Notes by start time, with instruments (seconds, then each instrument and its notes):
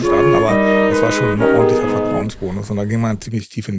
0.00 bassoon C#3, viola F4, horn G#4, trumpet C#5
0.46 bassoon G3, viola D#4, horn A#4, trumpet D#5
0.91 bassoon G#3, trumpet B4
1.13 horn G#4
1.36 bassoon D#3, viola C#4, horn G4, trumpet A#4
1.59 viola B3, trumpet G#4
1.82 bassoon G#2, horn D#4